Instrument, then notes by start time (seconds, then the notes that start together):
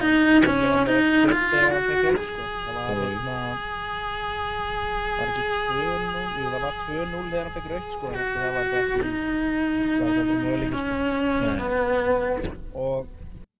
cello
0.00 D#4
0.45 C#4
0.86 D#4
1.31 F4
1.71 F#4
2.16 G#4
8.14 F#4
9.01 D#4
10.72 C#4
11.58 B3